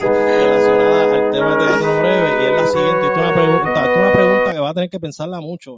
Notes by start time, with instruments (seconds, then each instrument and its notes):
0.00 tuba G#3, trombone B3, horn D#4, trumpet G#4
1.38 trombone C#4, trumpet A#4
1.82 trombone D#4, horn G#4, trumpet B4
2.28 horn B4
2.71 tuba F#3, trombone F#4, trumpet C#5
3.17 horn A#4
3.63 tuba B3, horn B4, trumpet D#5